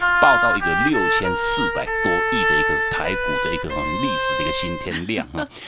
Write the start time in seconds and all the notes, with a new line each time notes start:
0.00 F4
0.60 G4
0.92 A4
1.22 A#4
1.86 A4
3.03 B4
3.68 C5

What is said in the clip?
报到一个六千四百多亿的一个台股的一个哈历史的一个新天量 哈。